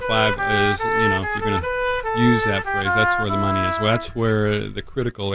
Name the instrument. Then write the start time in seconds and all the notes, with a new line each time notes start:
oboe
0.00 B4
0.37 G4
0.78 A4
1.22 G#4
1.40 A4
1.62 B4
2.03 A4
2.65 G4
2.84 F4
3.27 E4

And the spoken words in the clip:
five is, you know, if you're going to use that phrase, that's where the money is. Well, that's where the critical